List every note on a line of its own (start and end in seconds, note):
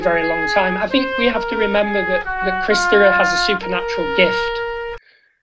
0.00 0.90 G#4
0.90 1.34 C5
1.34 1.79 A#4
1.80 2.24 G#4
2.24 2.69 F#4
2.69 3.60 F4
3.61 4.97 A#4